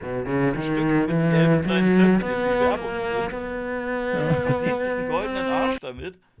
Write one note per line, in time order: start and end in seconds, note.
0.02 0.26 B2
0.26 0.53 C#3
0.55 1.09 D#3
1.09 1.64 E3
1.65 2.20 F#3
2.21 2.75 B3
2.75 3.30 A#3
3.30 5.22 B3
5.22 5.77 C4